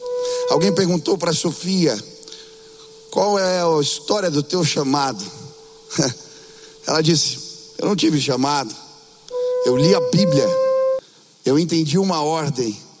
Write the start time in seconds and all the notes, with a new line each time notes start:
0.00 B4
0.84 A4
9.30 B4
10.14 C5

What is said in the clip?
Alguém perguntou para Sofia: qual é a história do teu chamado? Ela disse: eu não tive chamado. Eu li a Bíblia. Eu entendi uma ordem.